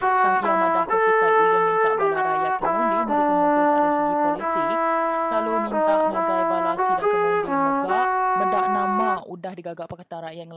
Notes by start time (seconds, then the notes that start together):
0.01 F#4
0.43 E4
0.89 A4
1.98 G4
2.16 F#4
2.65 E4
3.07 D4
4.39 E4
5.71 D#4
6.13 E4
6.77 F#4
7.01 G#4
7.46 C#4
7.88 F#4